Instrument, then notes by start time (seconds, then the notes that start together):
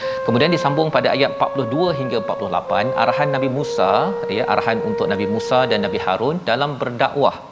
horn
0.00 C5
0.89 C#5
2.65 C5
3.55 A#4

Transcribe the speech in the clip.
Kemudian disambung pada ayat 42 hingga 48 arahan Nabi Musa ya arahan untuk Nabi Musa dan Nabi Harun dalam berdakwah